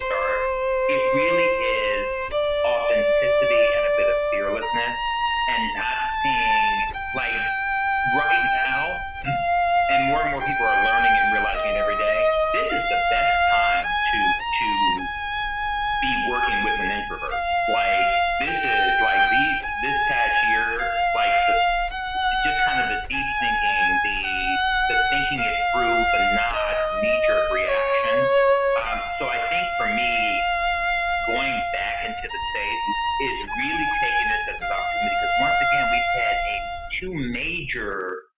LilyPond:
\new Staff \with { instrumentName = "violin" } { \time 4/4 \tempo 4 = 52 c''2 d''2 | ais''4 a''4 g''2 | f''4 g''4 dis''4 f''4 | gis''8 ais''8 gis''2 f''4 |
g''4 gis''4 f''4 fis''4 | gis''4 fis''4 f''4 dis''4 | cis''4 f''2. | ais''4 gis''4 f''2 | }